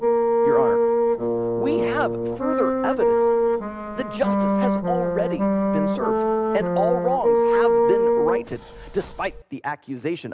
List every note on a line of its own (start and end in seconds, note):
0.00 1.17 A#3
1.17 2.37 A#2
2.38 2.98 C4
2.98 3.58 A#3
3.59 4.19 G#3
4.22 4.81 G3
4.81 5.37 F3
5.37 5.97 G3
6.00 6.59 A3
6.59 7.19 F3
7.22 8.42 A#3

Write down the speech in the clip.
Your Honor, we have further evidence that justice has already been served and all wrongs have been righted, despite the accusation